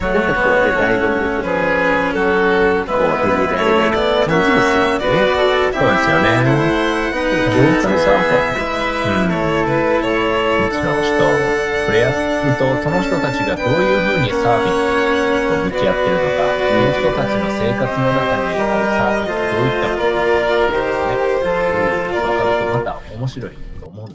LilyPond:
<<
  \new Staff \with { instrumentName = "violin" } { \time 4/4 \tempo 4 = 84 cis''2 b'4 a'4 | b'4 cis''8 d''8 e''4 d''4 | e''4 fis''2 e''4~ | e''4 cis''8 b'8 cis''4 fis''4~ |
fis''2 a''4 g''4 | fis''2 d''2~ | d''4 dis''2. | d''4 c''2 d''4 | }
  \new Staff \with { instrumentName = "oboe" } { \time 4/4 fis'2 gis'4 fis'4 | e'2 fis'4 b'8 a'8 | g'4 c''4 b'8 a'8 gis'4 | b'4 a'2.~ |
a'2. b'4 | cis''2 b'2~ | b'4 c''4 ais'4 c''4 | ais'2 a'4 ais'4 | }
  \new Staff \with { instrumentName = "cello" } { \time 4/4 a8 b8 cis'2. | b4 a8 b8 cis'4 fis'4 | e'2 dis'4 b4 | e'2. d'4~ |
d'1 | cis'2 fis'2 | g'2. f'4~ | f'4 g'4 f'2 | }
  \new Staff \with { instrumentName = "bassoon" } { \time 4/4 fis8 gis8 a4 f4 fis4 | gis4 a4 ais4 b4 | c'8 b8 a4 b4 e4 | gis4 a4 a,4 d4~ |
d4 d'4 cis'4 b4 | ais2 b2 | g4 c'4 g4 a4 | ais4 dis4 f4 ais4 | }
>>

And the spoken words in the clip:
なんかこうね、醍醐味の一つが、こう手に入れられない感じもしますね。そうですよね。ローカルサーファうん。現地の人、触れ合うと、その人たちがどういうふうにサーフィンと向き合ってるのか、その人たちの生活の中にあるサーフィンはどういったものなのかっていうのがね、うん。分かるとまた面白いと思うん。